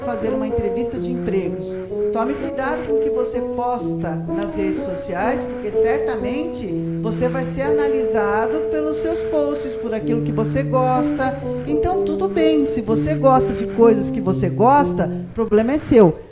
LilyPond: \new Staff \with { instrumentName = "tuba" } { \time 4/4 \tempo 4 = 126 cis'8 c'8 ais4 f4 fis4 | gis4 cis'8 b8 a4 b4 | e4 e'8 dis'8 cis'4 b4 | a4 b4 e2 |
a1~ | a4 d2 d'8 cis'8 | b8 a8 g4 a4 d4 | g4 c'4 c4 f4 | }